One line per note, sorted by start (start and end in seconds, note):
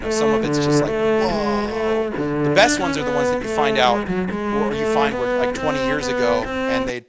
0.03 0.43 A3
0.43 0.86 D3
0.86 1.29 A3
1.30 1.69 G#3
1.69 2.12 A3
2.17 2.59 D3
2.59 2.80 D4
2.80 2.98 C#4
2.98 3.41 B3
3.42 3.85 A3
3.85 4.06 G#3
4.07 4.28 F#3
4.30 4.72 G#3
4.72 5.11 A3
5.11 5.54 B3
5.56 5.99 C4
5.99 6.42 B3
6.44 6.87 C4